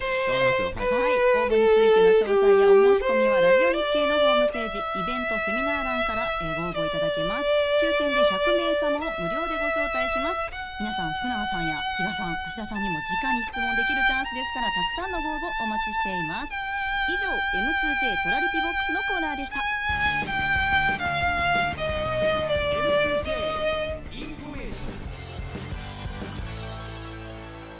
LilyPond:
\new Staff \with { instrumentName = "violin" } { \time 4/4 \tempo 4 = 80 c''4 b'4 a'4 g'4 | c''4 d''4 e''2~ | e''4 d''2. | e''2 fis''2~ |
fis''4 a''4 g''4 ais''4 | a''2 g''2~ | g''2 gis''4 g''4 | f''4 dis''4 d''4 dis''4 | }